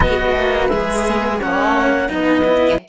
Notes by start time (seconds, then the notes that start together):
0.00 B3 F#4 B4 D#5
0.36 A#3
0.68 G#3 G#4 E5
1.39 A#3 C#4 C#5 F#5
2.08 B3 D#4 B4 D#5
2.44 E4